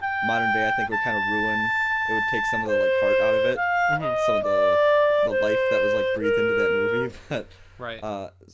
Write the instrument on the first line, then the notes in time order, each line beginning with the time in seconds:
clarinet
0.00 G5
0.90 A5
2.66 C5
3.55 F5
4.00 D#5
4.42 D5
5.29 C5
6.20 A#4